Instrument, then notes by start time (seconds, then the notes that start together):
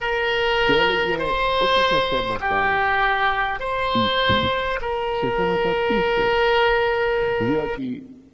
oboe
0.01 A#4
1.18 C5
2.39 G4
3.59 C5
4.81 A#4